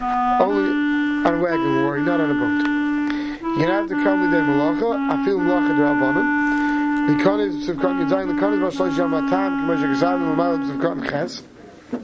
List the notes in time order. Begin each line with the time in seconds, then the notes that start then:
0.00 B3
0.47 D4
1.48 E4
1.92 D4
3.40 E4
3.88 D4
4.86 C#4
5.34 D4
7.73 C#4
8.21 D4
8.71 C#4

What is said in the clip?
Only on a wagon we're worried, not on a boat. You're going to have to come with a malacha. I feel malacha derabanan. Likon is sivkon yadayin. Likon is bashlosh yam atam. K'moshe gazav n'lamayel sivkon ches.